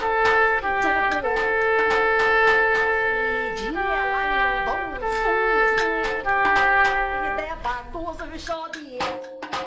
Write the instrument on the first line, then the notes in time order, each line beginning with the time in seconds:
oboe
0.00 A4
0.62 G4
1.22 A4
3.74 G4
5.01 A4
6.24 G4